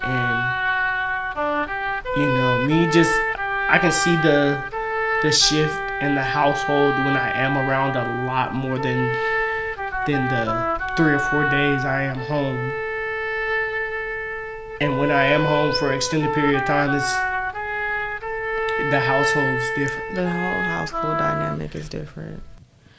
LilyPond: \new Staff \with { instrumentName = "oboe" } { \time 4/4 \tempo 4 = 89 fis'2 d'8 g'8 b'4 | a'4 g'2 a'4 | g'1~ | g'4 a'4. g'16 fis'16 g'8 e'8 |
fis'2 a'2~ | a'2 b'2 | a'8 g'8 fis'4 gis'4 a'4~ | a'2 gis'4 e'4 | }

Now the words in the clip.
And you know, me just I can see the the shift in the household when I am around a lot more than than the three or four days I am home. And when I am home for an extended period of time, it's the household's different. The whole household dynamic is different.